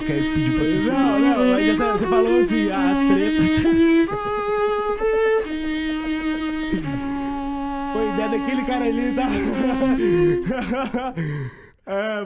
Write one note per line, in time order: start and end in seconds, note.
0.00 0.91 D#4
0.91 1.35 C#4
1.35 1.57 B3
1.57 1.77 D#4
1.77 2.00 G#4
2.03 2.26 F#4
2.27 2.48 F4
2.48 2.71 D#4
2.74 3.19 C#4
3.19 3.63 D#4
3.63 4.07 E4
4.07 4.98 G#4
4.98 5.43 A4
5.44 6.81 D#4
6.83 9.52 C#4
9.52 9.98 C4
9.98 10.43 F4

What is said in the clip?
quer pedir pra se Não, fuder. não, mas essa- você falou assim, a, a treta. Foi ideia daquele cara ali, tá? é,